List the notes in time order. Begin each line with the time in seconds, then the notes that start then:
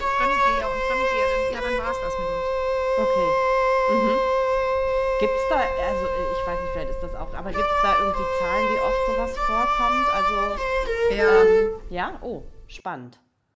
0.00 C#5
0.62 C5
1.56 B4
1.83 C5
7.54 D5
8.13 C5
9.36 D5
10.57 C5
10.86 A#4
11.17 A4